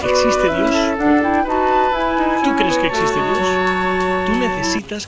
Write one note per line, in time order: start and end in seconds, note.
0.00 0.48 B3
0.00 0.48 F#4
0.00 0.73 B4
0.00 0.47 D5
0.47 0.97 C#4
0.47 0.96 E4
0.47 0.95 E5
0.73 1.43 A4
0.96 1.20 D4
0.96 1.45 D4
0.96 1.22 F#5
1.21 1.45 E4
1.21 1.47 G5
1.43 1.91 D#4
1.43 1.92 F#4
1.43 2.39 B4
1.43 1.94 A5
1.91 2.15 E4
1.91 2.88 E4
1.91 2.89 G#5
2.17 2.41 D#4
2.41 2.66 C#4
2.41 4.79 C#5
2.66 2.90 B3
2.89 3.14 A3
2.89 4.59 F#4
2.89 4.79 A5
3.14 3.37 G#3
3.37 4.79 F#3
4.59 4.79 E4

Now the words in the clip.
¿Existe Dios? ¿Tú crees que existe Dios? ¿Tú necesitas